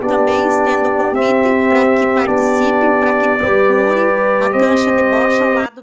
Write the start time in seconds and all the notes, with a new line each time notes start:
0.00 B3 D4 G4 D5
1.12 C4 E5
2.25 B3 D4 D5
3.39 G3 G4 B4
4.52 C4 C5 D#5